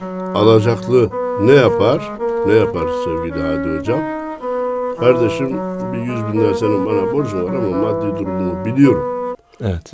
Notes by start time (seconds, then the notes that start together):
0.00 F#3
1.09 B3
1.63 A#3
1.95 G#3
2.18 A#3
2.73 B3
3.28 C#4
3.85 D#4
4.40 B3
4.96 E3
5.49 F#3
6.06 G#3
6.34 A#3
6.60 B3
6.87 A#3
7.16 G#3
7.46 F#3
7.69 E3
8.23 F#3
8.82 B3